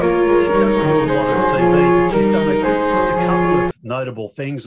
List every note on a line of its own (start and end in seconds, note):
0.00 0.27 A#3
0.00 0.49 F4
0.00 1.06 A#4
0.00 1.06 C#5
0.27 0.51 G#3
0.49 0.78 G3
0.49 1.55 D#4
0.82 1.05 D#3
1.05 1.31 G#3
1.05 2.12 G#4
1.05 1.58 C5
1.34 1.58 F#3
1.57 2.09 F3
1.57 2.09 F4
1.57 2.11 C#5
2.09 2.62 G3
2.09 3.15 D#4
2.09 2.63 A#4
2.63 2.91 G#3
2.63 3.69 G#4
2.63 3.16 C5
2.91 3.17 F#3
3.16 3.70 F3
3.16 3.71 F4
3.16 3.69 C#5